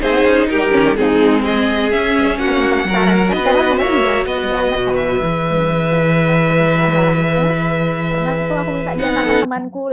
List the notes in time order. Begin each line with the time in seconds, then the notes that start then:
0.00 C4 D#4 G#4 C5
0.24 C#4
0.49 D#4 G4 A#4
0.70 D#3 C#4
0.96 G#3 C4 D#4 G#4
1.44 G#4 D#5
1.91 C#4 E5
2.38 A#3 F#4 F#5
2.84 F#3 F#4 A#4
3.30 B3 B4 D#5
3.77 A#3 C#5 E5
4.25 B3 B4 D#5
4.75 B2
4.95 E5
5.21 E3 G#4
8.98 B3 D#4 F#5
9.24 A4